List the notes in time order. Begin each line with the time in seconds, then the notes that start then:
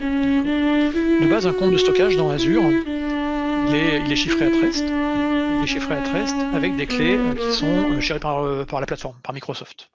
0.00 C#4
0.45 D4
0.93 E4
1.38 F#4
2.37 E4
2.85 D4
4.27 E4
4.74 D4
5.67 C#4
6.88 B3
7.37 A#3
7.60 D4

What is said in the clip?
D'accord? De base, un compte de stockage dans Azure, il est, il est chiffré à Trest. Il est chiffré à Trest avec des clés euh, qui sont gérées par, par la plateforme, par Microsoft.